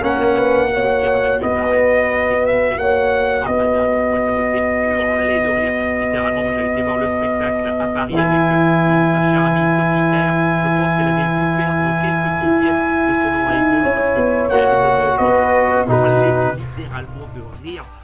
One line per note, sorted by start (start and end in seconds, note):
0.00 1.39 A#3
0.00 0.69 C#4
0.00 0.35 A#4
0.00 1.41 F#5
0.35 0.69 B4
0.69 8.10 F#4
0.69 1.40 C#5
1.40 2.77 B3
1.40 2.78 B4
1.40 2.45 D#5
2.45 2.78 E5
2.77 3.46 A#3
2.77 3.47 C#5
2.77 3.45 F#5
3.45 8.09 B3
3.45 13.81 B4
3.45 8.11 D#5
8.09 12.40 E3
8.09 14.51 E4
8.16 14.49 G#5
12.42 13.45 E4
13.48 13.83 D#4
13.81 14.16 C#4
13.81 15.19 C#5
14.16 14.49 B3
14.49 15.18 A#3
14.49 15.87 F#4
14.49 15.17 F#5
15.17 15.87 B3
15.17 15.87 B4
15.17 15.86 D#5
15.87 16.56 B2
15.87 16.56 D#4
15.87 16.56 F#4
15.87 16.59 B4